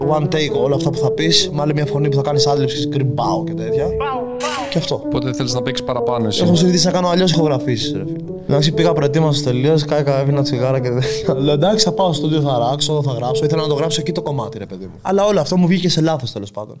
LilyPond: \new Staff \with { instrumentName = "tuba" } { \time 4/4 \tempo 4 = 131 e8 fis8 gis8 e8 a8 gis8 fis4 | gis4 a4 d4 e4 | a4 b4 cis'4 d'4 | b4 ais4 b4 cis'4 |
d'4 d8 e8 fis8 g8 a4 | d2~ d8 d'8 cis'8 b8 | a8 g4 a4 d4.~ | d4 a2. | }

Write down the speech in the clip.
One take, όλα αυτά που θα πεις. Με άλλη μια φωνή που θα κάνεις άντληψη και γκριμπάω και τέτοια. Και αυτό. Οπότε θέλεις να παίξεις παραπάνω εσύ; Έχω συνηθίσει να κάνω αλλιώς ηχογραφήσεις, ρε φίλε. Εντάξει, πήγα προετοίμαστο τελείως, κάηκα, έβγαινα τσιγάρα και τέτοια. Λέω εντάξει, θα πάω στο στούντιο, θα ράξω, θα γράψω. Ήθελα να το γράψω εκεί το κομμάτι, ρε παιδί μου. Αλλά όλο αυτό μου βγήκε σε λάθος τέλος πάντων.